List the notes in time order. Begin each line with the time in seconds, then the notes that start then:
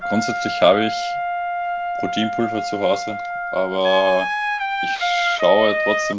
0.00 F5
3.83 G#5
4.59 G5
5.00 F5
5.38 D#5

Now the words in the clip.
grundsätzlich habe ich Proteinpulver zu Hause, aber ich schaue trotzdem,